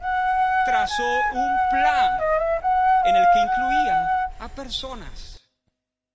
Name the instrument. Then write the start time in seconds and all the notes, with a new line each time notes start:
flute
0.00 F#5
0.89 G#5
1.33 F#5
2.19 D#5
2.38 E5
2.61 F#5
3.03 F5
3.45 F#5